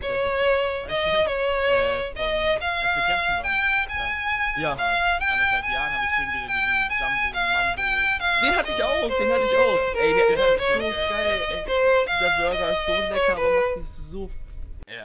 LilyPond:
\new Staff \with { instrumentName = "violin" } { \time 4/4 \tempo 4 = 139 cis''2 dis''4 cis''4~ | cis''4 dis''4 f''2 | g''4 gis''2 f''4 | g''4 gis''2 g''4 |
gis''4 f''4 g''4 f''4 | dis''4 c''2 ais'4 | c''8 cis''8 dis''2 c''4 | f''4 dis''4. cis''8 b'4 | }